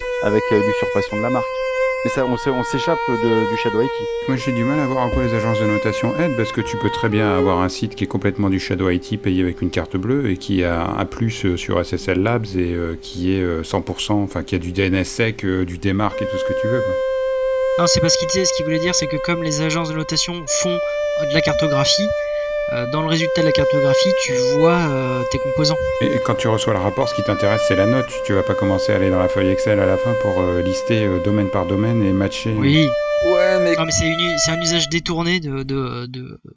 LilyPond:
\new Staff \with { instrumentName = "violin" } { \time 4/4 \tempo 4 = 55 b'4 c''4 ais'2 | c''2 ais'8 gis'8 g'4~ | g'1~ | g'2~ g'8. c''4~ c''16~ |
c''2~ c''8. d''4~ d''16~ | d''4~ d''16 c''4 b'8 c''4~ c''16~ | c''8. d''4 c''2~ c''16~ | c''2 d''4 e''4 | }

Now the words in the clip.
avec euh, l'usurpation de la marque. Mais ça, on s'échappe du Shadow IT. Moi, j'ai du mal à voir en quoi les agences de notation aident, parce que tu peux très bien avoir un site qui est complètement du Shadow IT payé avec une carte bleue et qui a un plus euh, sur SSL Labs et euh, qui est 100%, euh, enfin, qui a du DNS sec, du démarque et tout ce que tu veux, quoi. Non, c'est pas ce qu'il disait. Ce qu'il voulait dire, c'est que comme les agences de notation font de la cartographie, dans le résultat de la cartographie, tu vois euh, tes composants. Et quand tu reçois le rapport, ce qui t'intéresse, c'est la note. Tu vas pas commencer à aller dans la feuille Excel à la fin pour euh, lister domaine par domaine et matcher. Oui. Ouais, mais. Non, mais c'est, un usage détourné de, de, de,